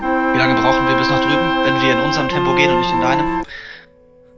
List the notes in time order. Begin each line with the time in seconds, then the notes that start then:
0.00 C4 E4 C5 G5
2.29 F3 F4 A5
2.89 E4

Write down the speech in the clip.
wie lange brauchen wir bis nach drüben, wenn wir in unserem Tempo gehen und nicht in deinem?